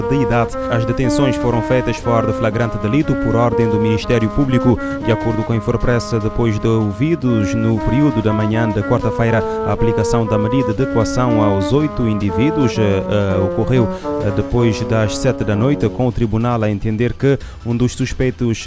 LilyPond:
\new Staff \with { instrumentName = "bassoon" } { \time 4/4 \tempo 4 = 120 ais4 c'4 d'4 dis'4 | c'4 gis4 cis'4 ais4 | gis4 c'8 cis'8 dis'4 gis4~ | gis2~ gis8 cis'4 dis'8~ |
dis'8 e'8 dis'8 cis'8 b8 a4 ais8~ | ais8 b4 cis'4 d'4 gis8~ | gis8 a4 fis4 f4 fis8 | d8 cis8 b,4 cis4 fis,4 | }